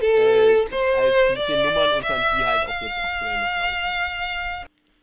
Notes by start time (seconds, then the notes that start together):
0.00 A4
0.71 C5
1.35 D5
2.02 E5
2.66 F5